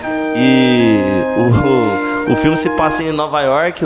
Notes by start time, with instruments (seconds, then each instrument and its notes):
0.00 trombone D#4, tuba D#4, trumpet G5
0.06 horn A#4
0.37 tuba D4
0.77 tuba C4, horn C5, trumpet G#5
1.50 tuba D4, trombone F4, horn A#4, trumpet F5
2.26 tuba D#4, trombone D#4, trumpet G5
2.64 trombone F4, trumpet G#5